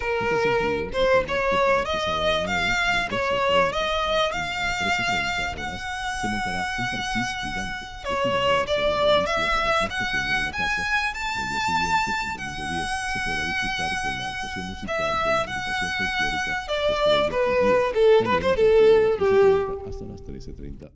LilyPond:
\new Staff \with { instrumentName = "violin" } { \time 4/4 \tempo 4 = 97 ais'4. c''8 cis''4 dis''4 | f''4 cis''4 dis''4 f''4~ | f''4 fis''2.~ | fis''4 cis''4 d''4 e''4 |
fis''4 gis''4 a''2 | fis''1 | e''4 fis''2 d''4 | b'4 a'8 b'16 c''16 a'4 g'4 | }